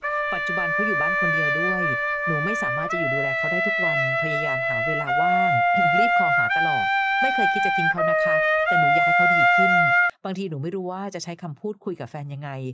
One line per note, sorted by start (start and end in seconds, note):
0.02 2.89 D5
2.89 5.06 E5
5.06 6.49 F5
6.49 7.94 G5
7.96 8.65 D#5
8.65 10.10 F5